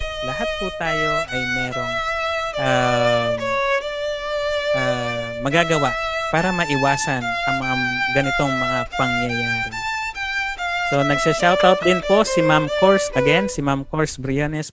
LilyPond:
\new Staff \with { instrumentName = "violin" } { \time 4/4 \tempo 4 = 142 dis''2 e''4 fis''4 | e''2 d''2 | cis''4 d''2.~ | d''4 e''2 a''4~ |
a''4 f''4 g''4. f''8 | e''4 f''4 g''4 a''4 | g''4 f''4 e''4 d''4 | e''8 d''8 c''4 d''4 b'4 | }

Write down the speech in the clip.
Lahat po tayo ay merong um, uh, magagawa para maiwasan ang mga ganitong mga pangyayari. So nagsha-shoutout din po si Ma'am Course again, si Ma'am Course Briones.